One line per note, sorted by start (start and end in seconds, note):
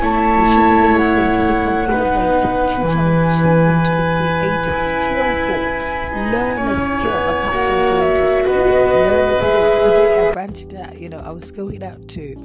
0.00 1.89 A3
0.00 1.88 E4
0.00 1.88 C#5
0.00 0.97 A5
0.97 2.85 F#5
1.89 2.82 B3
1.89 2.83 D#4
1.89 6.55 B4
2.82 4.70 E3
2.82 7.52 E4
2.82 7.54 G#5
4.72 6.11 E4
6.11 6.57 D#4
6.55 7.04 C#4
6.55 8.43 C#5
7.06 7.52 B3
7.52 8.45 A#3
7.52 9.39 F#4
7.52 7.99 F#5
7.99 8.46 E5
8.45 9.40 B3
8.45 10.32 B4
8.45 9.40 D#5
9.40 10.34 G#3
9.40 10.34 G#4
9.40 10.34 E5